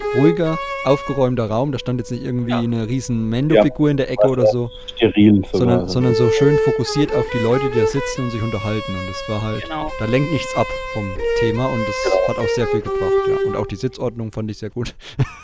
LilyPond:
\new Staff \with { instrumentName = "viola" } { \time 4/4 \tempo 4 = 140 gis'4 cis''2 b'4~ | b'1~ | b'1~ | b'2 a'2 |
gis'8 a'8 b'8 gis'8 a'8 b'8 cis''4~ | cis''2. c''4~ | c''2 ais'4 c''4~ | c''4 ais'8 gis'8 g'2 | }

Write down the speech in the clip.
ruhiger, aufgeräumter Raum. Da stand jetzt nicht irgendwie Ja. eine riesen Mendo-Figur in der Ecke Was oder ja so, Steril sondern, Also, sondern so schön fokussiert auf die Leute, die da sitzen und sich unterhalten. Und das war halt, Genau. da lenkt nichts ab vom Thema und das Genau. hat auch sehr viel gebracht, ja. Und auch die Sitzordnung fand ich sehr gut.